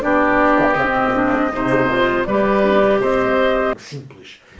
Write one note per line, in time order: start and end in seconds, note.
0.00 0.76 B3
0.00 0.75 D4
0.00 1.53 G4
0.00 0.73 D5
0.73 1.12 C4
0.73 1.51 C4
0.73 2.23 D#5
1.13 1.50 D4
1.51 2.26 C3
1.51 1.88 D#4
1.51 2.27 C5
1.88 2.26 F4
2.24 3.01 G3
2.24 3.73 G4
2.24 3.00 B4
2.24 2.99 D5
3.00 3.73 C4
3.00 3.73 C5
3.00 3.73 D#5